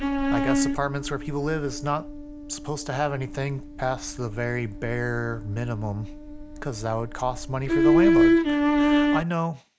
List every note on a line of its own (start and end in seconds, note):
0.00 0.74 C#4
0.74 7.66 D4
7.69 8.44 E4
8.44 9.21 D4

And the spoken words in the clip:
I guess apartments where people live is not supposed to have anything past the very bare minimum, because that would cost money for the landlord. I know